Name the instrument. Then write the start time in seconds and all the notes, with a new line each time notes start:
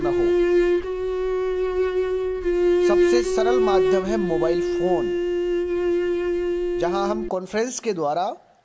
viola
0.00 F4
0.83 F#4
2.42 F4
3.23 F#4
4.05 F4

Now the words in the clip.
ना हो। सबसे सरल माध्यम है मोबाइल फ़ोन जहाँ हम कॉन्फ्रेंस के द्वारा